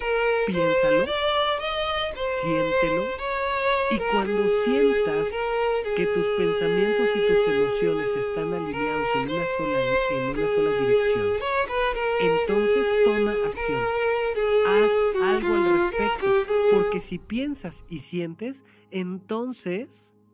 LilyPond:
\new Staff \with { instrumentName = "violin" } { \time 4/4 \tempo 4 = 113 ais'4 c''4 d''4 dis''4 | c''2 cis''4. ais'8 | gis'2 ais'4 gis'4~ | gis'1~ |
gis'8 ais'4 c''2 gis'8~ | gis'4. cis''8 b'8 ais'4 gis'8~ | gis'4. ais'4. gis'4~ | gis'8 fis'8 f'4 ais'8 g'8 gis'4 | }